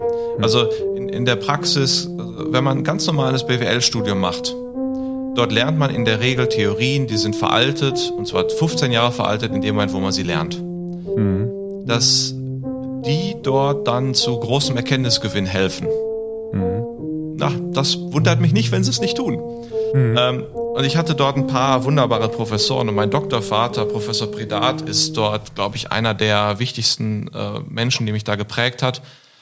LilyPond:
\new Staff \with { instrumentName = "tuba" } { \time 4/4 \tempo 4 = 76 ais8 a8 g4 f4 dis4 | ais4 b4 c'4. b8 | a4 e'4 f'8 a8 b4 | c'4 f4 g4 c4 |
c'8 ais8 gis4 ais8 c'8 cis'4 | a4 ais8 dis8 f4 ais,4 | ais4 a4 ais4 c'4 | ais8 gis8 g4 gis4 dis4 | }